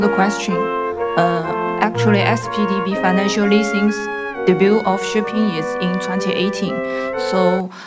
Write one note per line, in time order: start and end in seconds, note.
0.00 0.48 A#3
0.00 0.47 C#4
0.00 2.40 F4
0.00 0.46 A#4
0.48 0.97 A3
0.48 0.94 C4
0.48 0.97 C5
0.94 1.43 A#3
0.94 1.46 A#3
0.94 1.42 C#5
1.42 1.93 F3
1.42 1.92 A3
1.42 1.91 C5
1.92 2.41 A#2
1.92 2.40 A#3
1.92 2.20 A#4
2.20 2.44 C5
2.40 2.91 A#3
2.40 2.89 F4
2.40 2.89 A#4
2.40 2.90 C#5
2.89 3.39 C4
2.89 3.37 D#4
2.89 4.35 G#4
2.89 3.39 D#5
3.37 4.82 C#4
3.37 4.34 C#4
3.37 3.87 F5
3.87 4.34 G#5
4.34 4.83 A#3
4.34 4.84 F#4
4.34 5.18 F#5
4.83 5.31 F#3
4.83 6.16 F#4
4.83 5.33 A#4
5.22 6.67 D5
5.31 6.15 B3
5.31 6.66 B4
6.15 6.63 G3
6.15 7.12 G4
6.64 7.12 C4
6.64 7.60 C5
6.64 7.13 E5
7.12 7.37 B3
7.12 7.60 A4
7.12 7.60 F#5
7.37 7.60 A3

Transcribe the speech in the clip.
the question. Uh, actually, SPDB Financial Leasing's debut of shipping is in 2018. So